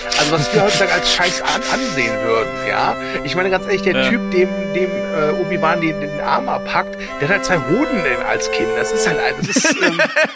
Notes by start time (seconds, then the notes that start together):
0.00 B3 G4 D5 F5
1.18 C4 C5 E5
2.38 C3
3.55 G3 B4 D5
7.04 C4 C5 E5
7.70 B3
8.25 A3 A4 F#5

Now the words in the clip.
Also was wir heutzutage als Scheiß an, ansehen würden, ja. Ich meine ganz ehrlich, der Ja. Typ, dem, dem äh, Obi-Wan den, den Arm abpackt, der hat halt zwei Hoden als Kind. Das ist halt, ein- das ist, ähm,